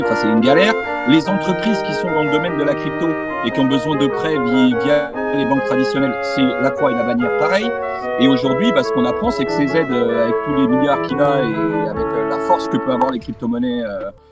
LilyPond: <<
  \new Staff \with { instrumentName = "trumpet" } { \time 4/4 \tempo 4 = 146 ais'4 f''2 g''4~ | g''4 f''4 dis''2~ | dis''2~ dis''8 f''4 fis''8~ | fis''8 gis''2 f''4.~ |
f''8 fis''4 f''4 fis''8 e''8 dis''8~ | dis''8 e''4 cis''4 e''4.~ | e''8 d''8 cis''4 d''4 b'4~ | b'4 a'2. | }
  \new Staff \with { instrumentName = "horn" } { \time 4/4 f'2 ais'2~ | ais'1~ | ais'8 gis'8 ais'8 c''8 ais'8 gis'4 ais'8~ | ais'8 gis'4 c''4 cis''4.~ |
cis''4. b'4 cis''4 b'8~ | b'4. a'4 gis'4 a'8 | b'4 a'4. gis'8 a'4 | gis'4 e'2. | }
  \new Staff \with { instrumentName = "trombone" } { \time 4/4 d'4 c'4 d'4 dis'4~ | dis'4. d'8 g'2 | f'8 dis'4 gis'8 fis'8 f'8 dis'8 cis'8~ | cis'8 dis'4 gis'2~ gis'8~ |
gis'8 fis'4 gis'4 fis'4.~ | fis'8 e'2~ e'8 d'8 cis'8 | b8 e'4. d'8 e'8 fis'4 | e'8 d'8 cis'2. | }
  \new Staff \with { instrumentName = "tuba" } { \time 4/4 ais4 a4 ais4 dis8 f8 | g8 gis8 ais4 dis4 dis'4 | cis'8 c'8 ais8 gis4 cis'8 c'8 ais8~ | ais8 c'4 gis4 cis'4 b8~ |
b8 ais4 gis4 ais4 b8 | a8 gis4 a8 b8 cis'8 e8 fis8 | gis4 a8 cis'8 fis8 e8 d4 | e4 a2. | }
>>